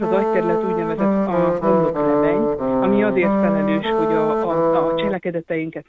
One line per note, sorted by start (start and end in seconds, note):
0.01 0.97 A3
0.97 1.29 G3
1.29 1.60 F3
1.60 1.92 E3
1.93 2.56 D3
2.57 3.21 C3
3.21 3.82 G3
3.82 4.46 A3
4.48 5.12 E3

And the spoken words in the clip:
az agyterület úgynevezett a homloklebeny, ami azért felelős, hogy a, a, a cselekedeteinket